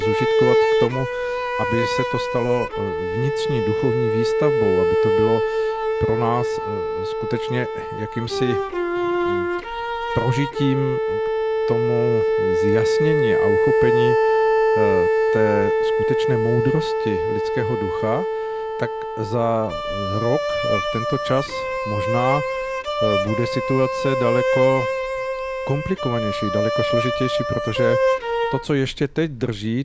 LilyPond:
\new Staff \with { instrumentName = "violin" } { \time 4/4 \tempo 4 = 67 a'4 b'2 a'4~ | a'1~ | a'4~ a'16 g'8 f'4 ais'4 a'16~ | a'1~ |
a'1~ | a'2 d''2 | c''4. d''8 c''2~ | c''4 d''2 c''8 ais'8 | }